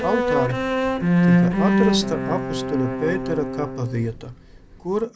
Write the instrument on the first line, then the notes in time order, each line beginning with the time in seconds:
cello
0.00 B3
0.50 C4
1.00 F3
1.53 G3
2.01 C3